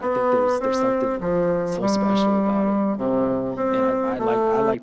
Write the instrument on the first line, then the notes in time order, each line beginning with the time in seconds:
bassoon
0.01 B3
0.60 C4
1.20 F3
1.80 G3
2.97 C3
3.56 C4
4.18 A3